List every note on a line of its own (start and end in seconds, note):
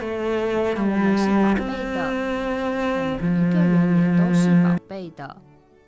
0.00 0.76 A3
0.76 1.56 G3
1.58 3.18 C4
3.20 4.78 F3